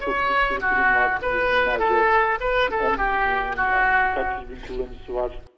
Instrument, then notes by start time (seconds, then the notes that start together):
oboe
0.00 C#5
0.60 F#4
1.22 B4
1.79 A4
2.40 B4
2.70 A4
2.97 G4
3.56 F#4